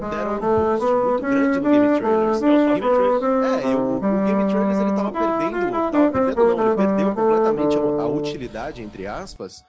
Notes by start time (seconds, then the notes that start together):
0.00 G#3
0.40 A3
0.79 B3
1.21 C#4
1.62 D4
2.02 A3
2.39 D4
2.81 B3
3.20 C4
3.60 C3
4.00 G3
5.13 E4
5.51 F4
5.71 E4
5.92 D4
6.12 C4
6.35 A#3
6.56 A3
6.75 G3
7.14 A3
7.54 D3